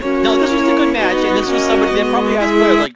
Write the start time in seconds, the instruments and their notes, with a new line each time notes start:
0.00 cello A#3, violin C#4 C#5, viola F#4
0.49 viola E4
0.95 cello B3, viola D#4, violin F#4 D#5
1.43 cello A#3, viola C#4
1.90 cello G#3, viola B3
2.38 viola E4, violin G#4 E5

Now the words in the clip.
No, this was a good match, and this was somebody they probably asked Flair, like,